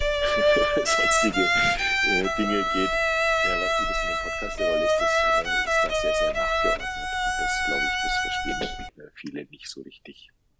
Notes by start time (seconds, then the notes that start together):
0.00 D5
0.85 E5
1.33 F5
1.78 G5
2.23 E5
4.57 D#5
4.99 E5
5.44 F#5
5.66 E5
5.89 D#5
6.34 E5
6.79 F#5